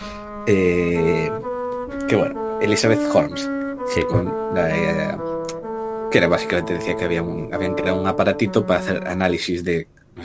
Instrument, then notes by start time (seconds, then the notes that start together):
bassoon
0.00 G#3
0.93 A3
1.41 B3
1.87 C#4
2.34 A3
2.83 D4
3.29 C#4
3.76 B3
4.24 A3
4.68 G3
5.15 E3
5.61 A3
6.57 A2
7.50 D3
8.44 F#3